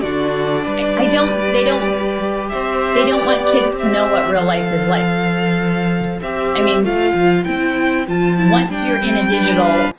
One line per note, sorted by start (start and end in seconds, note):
0.00 0.65 D3
0.00 1.27 D4
0.00 0.64 F#4
0.00 2.47 D5
0.64 2.51 G3
0.64 2.49 B4
1.27 4.36 G4
2.49 3.11 C4
2.49 3.13 C5
2.49 3.11 E5
3.11 3.72 B3
3.11 3.73 D5
3.11 3.74 D5
3.72 4.34 C4
3.72 9.31 C5
3.79 4.34 E5
4.34 6.20 F3
4.34 6.22 A4
4.34 6.19 F5
6.22 6.82 C4
6.22 6.83 G4
6.22 6.84 E5
6.82 7.13 A3
6.82 7.44 F4
6.82 7.44 F5
7.13 7.44 F3
7.44 8.07 C4
7.44 8.06 E4
7.44 8.06 G5
8.07 8.68 F3
8.07 8.37 F4
8.07 8.70 A5
8.37 8.68 E4
8.68 9.91 G3
8.68 9.00 D4
8.68 9.63 G5
9.00 9.30 C4
9.30 9.91 D4
9.30 9.91 B4
9.63 9.91 F5